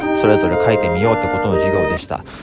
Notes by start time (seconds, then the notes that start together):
0.00 D#4 G4 G5
0.49 A3 C5 F5
0.75 G#3
1.00 A#3 D4 A#4
1.49 G3 D#4 D#5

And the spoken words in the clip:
それぞれ書いてみようってことの授業でした、